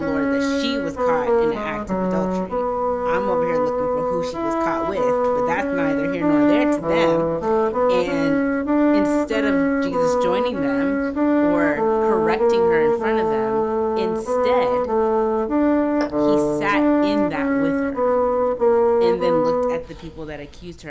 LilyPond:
\new Staff \with { instrumentName = "bassoon" } { \time 4/4 \tempo 4 = 97 cis'4. b8 ais8 gis8 fis4 | b2. e'4 | b4 cis'4 d'4 e4 | a8 b8 cis'4 d'4 cis'4 |
b4 cis'4 d'4 a4 | ais4 a2 b4 | a4 d'4 d4 d'4 | cis'4 b4 ais4 b4 | }